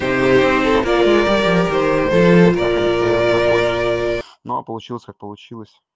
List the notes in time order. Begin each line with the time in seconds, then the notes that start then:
0.00 C3 D#4 G4 C5
0.42 C4
0.63 A4
0.83 A#3 F4 A#4 D5
1.04 G#3
1.26 G3 G4
1.45 F3
1.69 D#3 C5
2.11 F3 F4 A4
2.53 A#2 A#4 D5